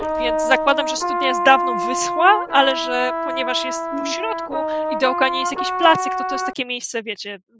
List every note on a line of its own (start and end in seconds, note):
0.00 1.00 D#4
1.00 2.49 F4
2.49 4.51 E4
4.52 5.02 D#4
5.02 5.52 F4
5.56 6.53 F#4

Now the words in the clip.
więc zakładam, że studnia jest dawno wyschła, ale że ponieważ jest po środku i dookoła nie jest jakiś placyk, to to jest takie miejsce, wiecie,